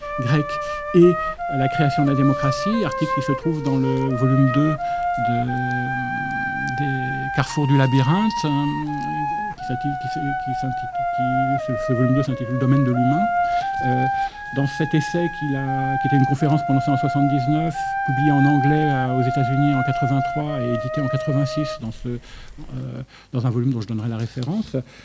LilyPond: \new Staff \with { instrumentName = "flute" } { \time 4/4 \tempo 4 = 88 d''4. dis''8 f''4 d''4 | c''4 ais'4 dis''4 f''4 | g''2. ais''4~ | ais''4 gis''4 fis''2 |
f''4 dis''4 cis''4 f''4 | g''4 gis''2 g''4 | f''2 g''2 | f''2 dis''2 | }